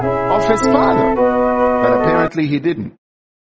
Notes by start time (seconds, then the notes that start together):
0.00 C#4 E4 G#4 E5
0.60 C4 A4
1.15 B3 F#4 B4 D#5
1.98 A4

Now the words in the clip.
of his father. But apparently he didn't.